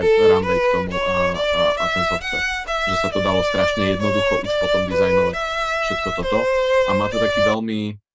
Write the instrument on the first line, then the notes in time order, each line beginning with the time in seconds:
violin
0.01 A4
0.42 B4
0.91 C#5
1.34 D5
1.77 E5
2.21 F#5
2.67 E5
3.11 D5
3.99 C#5
4.44 D5
4.90 B4
5.33 E5
6.22 C5
7.11 D5